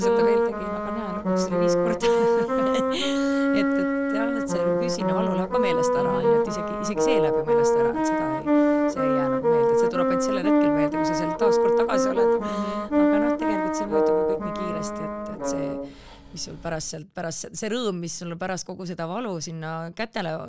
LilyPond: \new Staff \with { instrumentName = "bassoon" } { \time 4/4 \tempo 4 = 121 ais4 gis4. fis8 f4 | ais4 c'4 cis'2~ | cis'4 f4 fis4 b4~ | b8 ais8 gis4 dis4 ais4 |
dis'4 d'4 c'4 ais4 | c'4 d'4 dis'4 ais4 | c'8 ais8 gis4 d'4 dis'4 | dis4 gis2 cis4 | }